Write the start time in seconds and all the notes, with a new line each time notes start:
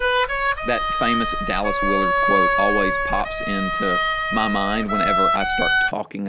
0.00 B4
0.28 C#5
0.56 D#5
1.63 C#5
3.24 D#5
4.87 E5
5.39 F#5